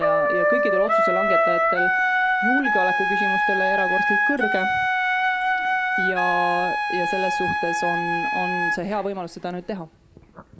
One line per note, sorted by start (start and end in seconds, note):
0.00 0.88 D5
0.88 1.75 E5
1.75 2.62 F#5
2.62 4.39 G#5
4.39 6.15 F#5
6.15 8.80 G#5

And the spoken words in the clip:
ja, ja kõikidel otsuse langetajatel julgeoleku küsimustele erakordselt kõrge. ja, ja selles suhtes on, on see hea võimalus seda nüüd teha.